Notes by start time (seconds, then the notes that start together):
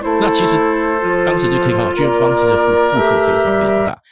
0.00 A3 E4 A4 C5
1.00 F3 F4
1.96 A#3 A#4 D5
2.94 A3 G4 E5
3.44 G3